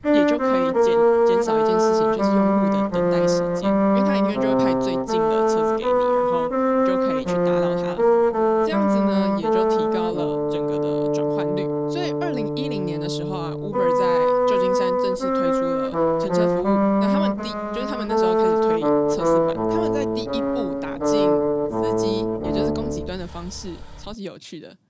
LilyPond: \new Staff \with { instrumentName = "bassoon" } { \time 4/4 \tempo 4 = 83 d'8 c'8 ais4 a4 g4 | f4 g4 c4 a4 | b4 c'4 f4 ais8 a8 | g4 a4 d2~ |
d2. b4~ | b4 c'4 e8 f8 g4 | gis4 a4 d8 e8 a,4 | cis4 d4 a,4 d,4 | }